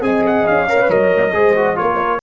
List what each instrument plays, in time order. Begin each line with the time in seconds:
0.00 tuba C4, trombone G#4, horn D#5, trumpet G#5
0.26 trumpet F#5
0.47 tuba C#4, trumpet F5
0.65 trombone A#4, horn C#5
0.80 trombone B4
0.90 tuba F#3, trombone A#4, trumpet D#5
1.33 tuba G#3, trombone G#4, horn C5
1.55 trombone F#4
1.75 tuba A#3, trombone F4, horn A#4, trumpet C#5